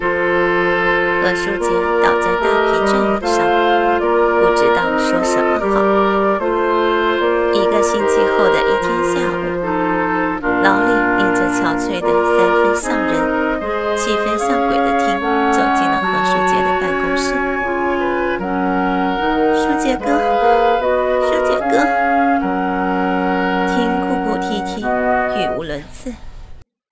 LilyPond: <<
  \new Staff \with { instrumentName = "flute" } { \time 4/4 \tempo 4 = 75 c''2 d''4 dis''4 | f''4 d''4 dis''4 d''4 | c''4 d''4 c''2~ | c''4 ais'2 d''4 |
dis''2 f''4 fis''4 | a''4 gis''2 fis''4~ | fis''4 f''4 dis''4 f''4 | fis''2. dis''4 | }
  \new Staff \with { instrumentName = "oboe" } { \time 4/4 a'2 ais'2 | c''4 ais'4. a'8 ais'4 | c''4. ais'2~ ais'8 | a'4 f'2 ais'4 |
gis'8 ais'8 c''4 cis''2~ | cis''2~ cis''8 b'8 ais'4~ | ais'4 b'4. ais'8 gis'4 | ais'2. fis'4 | }
  \new Staff \with { instrumentName = "clarinet" } { \time 4/4 f'2. g'4 | f'2 dis'8 f'8 g'4 | f'2 g'4 f'4 | dis'4 d'2 f'4 |
dis'4 gis'2 cis'4 | fis'2 f'4 cis'4 | dis'4 gis'4 fis'4 cis'4~ | cis'2. b4 | }
  \new Staff \with { instrumentName = "bassoon" } { \time 4/4 f2 ais4 a8 g8 | a4 ais4 c'4 g4 | a4 ais4 dis4 f4~ | f4 ais,2 ais4 |
c'4 gis4 cis'4 a8 gis8 | fis4 cis'4 cis4 fis4 | dis4 gis8 ais8 b4 cis'4 | fis2. b,4 | }
>>